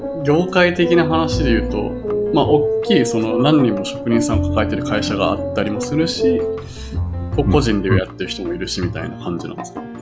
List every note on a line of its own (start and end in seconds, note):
0.00 0.37 C#4
0.37 0.78 F#3
0.82 2.01 B3
2.01 2.42 G#3
2.45 2.84 A3
2.84 3.26 A#3
3.28 3.68 B3
3.68 4.09 C#4
4.10 5.33 D4
5.34 5.73 C#4
5.73 6.15 B3
6.18 6.59 A3